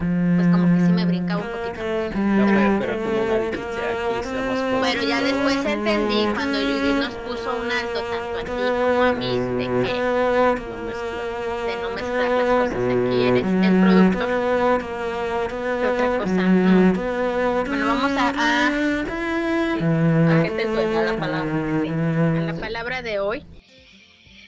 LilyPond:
\new Staff \with { instrumentName = "cello" } { \time 4/4 \tempo 4 = 85 f2 ais8 a8 g4 | a4 ais4 c'4 cis'4 | gis4 cis'4 ais2 | b4 b,4 b4 ais4~ |
ais4 b4 b,4 fis4 | b4 ais4 b4 fis4 | b4 cis'4 d'4 e'4 | e4 a4 dis4 e4 | }